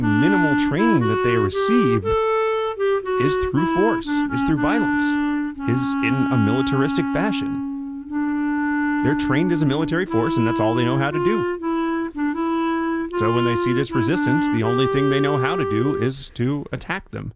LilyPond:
\new Staff \with { instrumentName = "clarinet" } { \time 4/4 \tempo 4 = 119 d'4. e'8 fis'4 g'4 | a'4. g'8 fis'4 e'4 | d'8 cis'8 d'2 cis'4~ | cis'1 |
d'1 | e'2 f'4 e'4 | d'8 e'4. f'4. e'8 | d'4 g'2. | }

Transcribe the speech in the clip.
minimal training that they receive, is through force, is through violence, is in a militaristic fashion. They're trained as a military force, and that's all they know how to do. So when they see this resistance, the only thing they know how to do is to attack them.